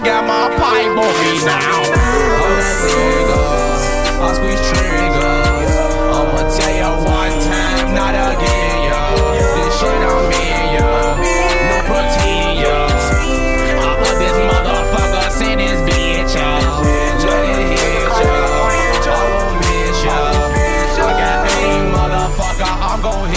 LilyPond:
<<
  \new Staff \with { instrumentName = "trumpet" } { \time 4/4 \tempo 4 = 86 ais'4 c''4 d''4 e''4 | f''4 g''4 dis''4 f''4 | g''2.~ g''8 gis''8 | ais''2 f''2 |
a''4 g''4 f''4 e''4~ | e''8 f''8 g''4 e''2 | d''4 e''4 f''8 e''8 d''4 | c''4 d''4 ais'4 a'4 | }
  \new Staff \with { instrumentName = "horn" } { \time 4/4 f'2 ais'2 | c''4 d''4 c''4 ais'4~ | ais'2. c''4 | d''4 dis''8 d''8 c''4 ais'4 |
c''4 d''2 c''4~ | c''4 d''4 c''2 | a'8 b'8 c''2~ c''8 ais'8 | a'2~ a'8 g'4 fis'8 | }
  \new Staff \with { instrumentName = "trombone" } { \time 4/4 d'4 f'2 g'4 | c'4 g'2 f'4 | dis'1 | f'4 ais4 c'4 d'4 |
f'8 e'8 d'4 g'2 | a'4 g'2. | f'4 g'4 f'2~ | f'8 e'8 d'2. | }
  \new Staff \with { instrumentName = "tuba" } { \time 4/4 ais4 a4 ais4 a8 g8 | a4 b4 c'4 d'4 | dis'4 dis4 dis'8 d'8 c'4 | ais4 g4 a4 ais4 |
f'4 b8 g8 a8 b8 c'4 | b8 a8 b4 c'2 | d'4 c'8 ais8 a4 ais4 | f4 fis4 g4 d4 | }
>>